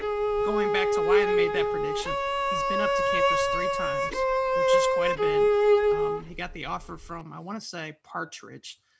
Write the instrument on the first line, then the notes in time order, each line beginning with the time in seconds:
violin
0.00 G#4
2.05 C#5
4.13 C5
5.16 G#4